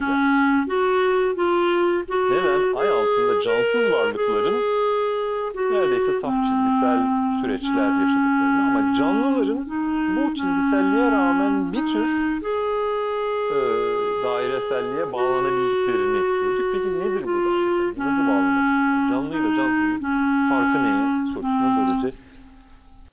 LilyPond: \new Staff \with { instrumentName = "clarinet" } { \time 4/4 \tempo 4 = 87 cis'4 fis'4 f'4 fis'4 | gis'4 ais'4 gis'2 | fis'4 c'2 cis'4~ | cis'2 dis'4 cis'4~ |
cis'4 dis'4 gis'2~ | gis'2 fis'2~ | fis'4 f'4 cis'2 | dis'4 cis'2 c'4 | }